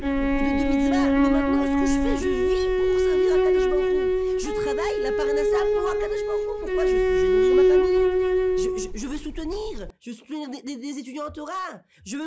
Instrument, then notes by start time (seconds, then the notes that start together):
viola
0.00 C#4
2.21 F#4
4.44 G#4
6.66 F#4